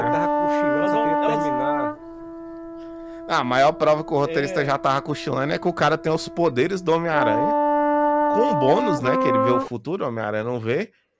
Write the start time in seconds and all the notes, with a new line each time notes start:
0.00 D4
1.94 E4
7.11 D4
9.01 C4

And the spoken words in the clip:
já tava cochilando, Elas só vão- queria elas- terminar. Ah, a maior prova que o roteirista É. já tava cochilando é que o cara tem os poderes do Homem-Aranha, com um bônus, né? Que ele vê o futuro, o Homem-Aranha não vê.